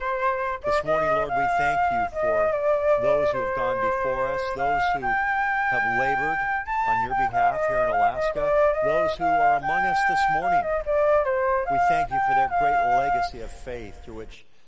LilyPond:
\new Staff \with { instrumentName = "flute" } { \time 4/4 \tempo 4 = 144 c''4. d''8 dis''4 f''4~ | f''4 dis''4 d''2 | c''2. f''4 | g''1 |
a''4 g''8 f''8 dis''4 f''8 dis''8 | d''4 dis''4 f''4 g''4~ | g''4 f''8 dis''8 d''4 c''4 | f''4 g''4 f''2 | }